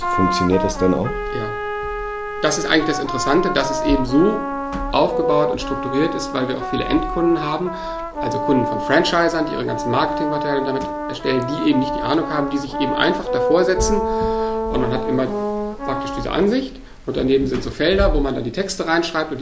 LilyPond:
\new Staff \with { instrumentName = "trombone" } { \time 4/4 \tempo 4 = 118 f'4 dis'8 cis'8 gis'2~ | gis'4. fis'8 f'4 dis'4 | cis'4.~ cis'16 ais16 b4 cis'4~ | cis'4 fis'2 e'4 |
d'2 e'4 d'4~ | d'2 e'4 d'4 | cis'4 d'4 b4 a4~ | a2 gis4 cis'4 | }